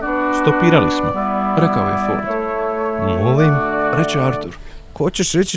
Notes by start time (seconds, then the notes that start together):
0.00 B3 D4 F#4 D5
1.11 G3 B3 E4
2.24 A3 C#5
3.34 D3 F#4 D5